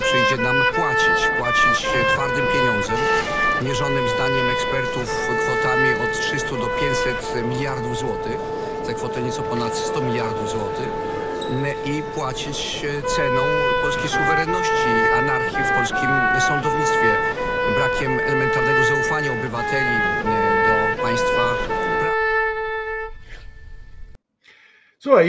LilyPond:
\new Staff \with { instrumentName = "oboe" } { \time 4/4 \tempo 4 = 83 c''8 b'8 a'4 d''8 c''8 b'4 | a'8 d''8 b'2 a'4~ | a'4 b'4 a'2~ | a'1~ |
a'2 b'4. g'8 | a'4. g'8 fis'4 a'4 | b'4 a'2 gis'4 | a'4 b'4 a'2 | }